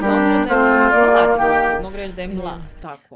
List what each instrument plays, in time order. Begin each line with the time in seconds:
0.00 bassoon G3, clarinet D4, oboe G4, flute A#4
0.48 bassoon A3, clarinet C4, oboe F4, flute C5
0.90 clarinet A#3, bassoon A#3, flute D5
1.37 bassoon D#3, oboe G4, flute G5